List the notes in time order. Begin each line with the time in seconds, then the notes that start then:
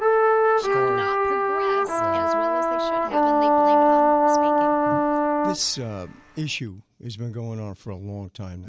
0.00 A4
0.63 G4
1.87 E4
3.11 D4